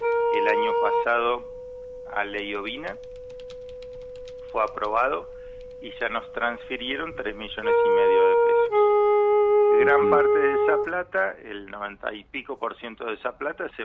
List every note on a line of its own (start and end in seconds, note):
0.00 1.05 A#4
1.05 7.60 B4
7.62 8.68 A#4
8.68 10.86 G#4